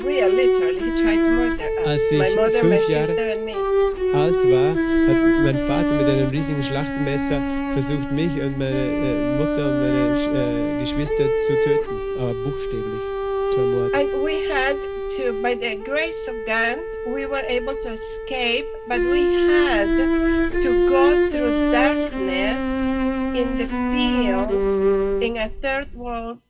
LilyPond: \new Staff \with { instrumentName = "viola" } { \time 4/4 \tempo 4 = 76 fis'4 e'4 a'2~ | a'8 g'8 fis'4 e'4 d'4 | cis'2. d'4~ | d'2 a'4 g'4~ |
g'1 | a'1 | f'4 e'4 f'4 d'4 | c'2 b4 g4 | }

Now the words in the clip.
real, literally. He tried to murder us. My mother, my Jahre- sister, and me. alt war, hat mein Vater mit einem riesigen Schlachtmesser versucht, mich und meine äh, Mutter und meine äh, Geschwister zu töten, aber buchstäblich zu ermorden. And we had to, by the grace of God, we were able to escape, but we had to go through darkness in the fields in a third world